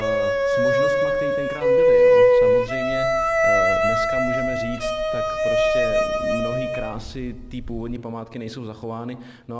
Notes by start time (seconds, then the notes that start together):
0.00 C#5
1.60 B4
2.67 E5
4.80 D#5